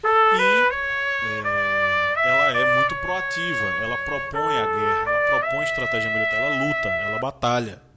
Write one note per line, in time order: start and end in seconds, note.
0.03 0.38 A4
0.38 0.70 B4
0.70 1.42 C#5
1.44 2.16 D5
2.16 2.52 E5
2.53 2.88 D5
2.88 4.33 C#5
4.33 5.06 A4
5.06 5.42 D5
5.42 7.22 E5